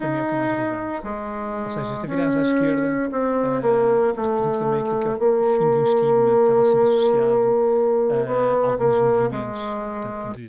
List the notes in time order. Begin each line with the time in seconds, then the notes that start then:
0.00 D#4
1.03 G#3
2.06 C#4
3.11 C4
3.62 A#3
4.16 A3
5.18 A#3
8.26 B3
8.78 A#3
9.31 G#3